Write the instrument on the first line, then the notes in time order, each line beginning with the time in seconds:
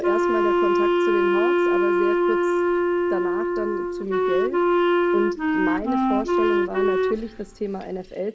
clarinet
0.00 F4
4.08 F#4
4.50 F4
5.35 D#4
5.81 C4
6.24 F4
6.70 F#4